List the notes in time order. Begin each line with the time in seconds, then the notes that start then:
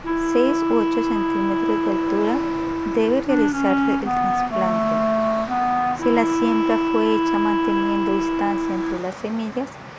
0.04 E4
3.27 D4
3.52 C#4
4.03 B3
4.50 A3
5.47 B3
5.99 E4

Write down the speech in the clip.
6 u 8 centímetros de altura, debe realizarse el trasplante. Si la siembra fue hecha manteniendo distancia entre las semillas,